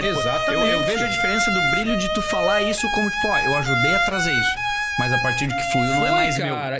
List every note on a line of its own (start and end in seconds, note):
0.00 0.91 D#5
0.94 1.85 F5
1.85 2.76 D#5
2.77 3.65 G#5
3.65 4.10 F5
4.12 4.56 F#5
4.56 5.47 G#5
5.49 6.39 F5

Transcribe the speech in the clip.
Tipo, Exatamente. Eu, eu vejo a diferença do brilho de tu falar isso como, tipo, ó, eu ajudei a trazer isso. Mas a partir de que fluiu Foi, não é mais cara.